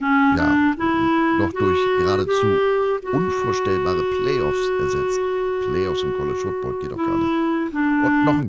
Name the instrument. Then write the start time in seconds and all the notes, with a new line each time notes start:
clarinet
0.00 C#4
0.36 D4
0.77 E4
1.52 F#4
2.25 G4
3.02 F#4
6.95 E4
7.71 D4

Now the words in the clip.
ja noch durch geradezu unvorstellbare Playoffs ersetzt. Playoffs im College Football geht doch gar nicht. Und noch ein